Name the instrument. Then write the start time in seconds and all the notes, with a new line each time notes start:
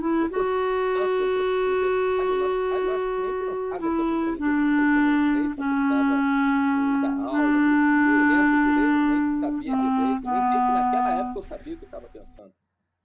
clarinet
0.00 E4
0.30 F#4
3.78 E4
4.37 D4
5.57 C#4
7.29 D4
9.63 C4
10.22 B3